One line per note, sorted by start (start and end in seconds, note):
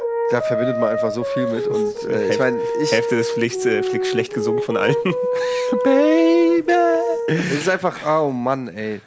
0.00 0.38 A#4
0.38 1.15 D#5
1.18 1.54 C#5
1.54 1.93 G#4
1.95 3.49 A#4
3.49 4.27 F#4
4.28 4.66 G#4
4.68 5.07 A#4
5.07 6.63 B4
6.66 7.43 A#4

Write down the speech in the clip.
da verbindet man einfach so viel mit. Und äh, ich Hälfte- meine, ich, Hälfte des Flicks, äh, Flicks schlecht gesungen von allen. Baby! Es ist einfach, oh Mann, ey.